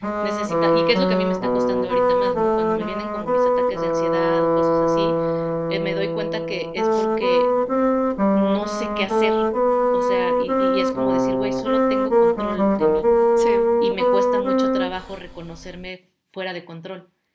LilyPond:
\new Staff \with { instrumentName = "bassoon" } { \time 4/4 \tempo 4 = 129 gis4 e4 fis4 b,4 | b4 a4 gis4 b4 | e1~ | e2~ e8 a4 b8~ |
b8 c'4 g4 gis4 a8~ | a8 b2 c'4 c8~ | c4 c'4 ais8 gis8 g8 dis8 | ais2 b4 c'4 | }